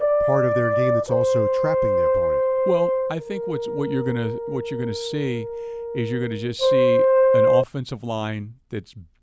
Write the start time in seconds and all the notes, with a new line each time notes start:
0.00 D5
1.08 C5
3.17 A#4
6.59 C5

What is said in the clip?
part of their game that's also trapping the opponent? Well, I think what's what you're gonna what you're gonna see is you're gonna just see an offensive line that's